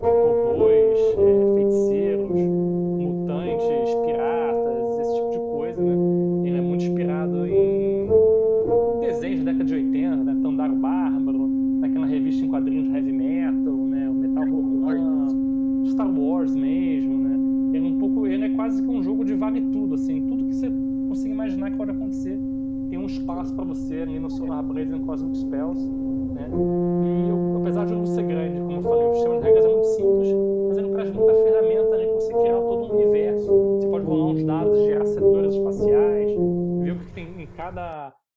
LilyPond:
\new Staff \with { instrumentName = "tuba" } { \time 4/4 \tempo 4 = 52 ais8 a8 g4 f4 ais4~ | ais4 f4. g8 a8 ais8 | c'1~ | c'1~ |
c'1~ | c'2. f4~ | f4 ais8 a8 g4 a4 | ais8 gis8 g8 dis8 gis8 g8 gis8 f8 | }